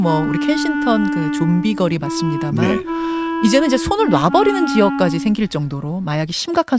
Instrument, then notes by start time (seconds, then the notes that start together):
clarinet
0.00 D4
1.99 E4
2.53 F#4
2.83 E4
3.96 D4
4.24 C#4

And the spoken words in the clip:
뭐 우리 켄싱턴 그 좀비 거리 맞습니다만 네. 이제는 이제 손을 놔버리는 지역까지 생길 정도로 마약이 심각한